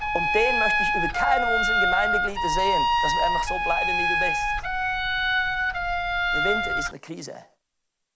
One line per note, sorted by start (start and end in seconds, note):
0.00 1.13 G#5
1.13 2.29 F5
2.35 3.46 A#5
3.46 4.62 G#5
4.63 5.73 F#5
5.73 6.89 F5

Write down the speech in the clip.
Und den möchte ich über keinem unserer Gemeindeglieder sehen, dass wir einfach so bleiben, wie du bist. Der Winter ist eine Krise.